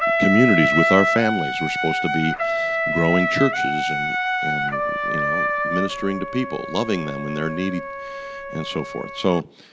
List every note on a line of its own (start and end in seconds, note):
0.00 1.18 E5
1.18 2.35 F#5
2.38 3.53 E5
3.53 4.71 F#5
4.71 5.88 D5
5.89 9.40 C#5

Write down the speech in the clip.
communities with our families. We're supposed to be growing churches and, and you know ministering to people, loving them when they're needy, and so forth. So